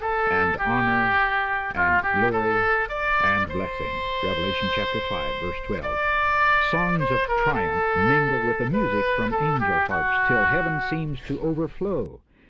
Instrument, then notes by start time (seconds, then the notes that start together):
oboe
0.00 A4
0.57 G4
1.75 F4
2.02 G4
2.31 A4
2.88 D5
3.48 C5
5.82 D5
6.99 C5
7.27 A#4
7.53 A4
8.72 B4
9.31 A4
9.59 G4
9.89 F#4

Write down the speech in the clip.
and honor, and glory, and blessing. Revelation chapter 5, verse 12. Songs of triumph mingle with the music from angel harps till heaven seems to overflow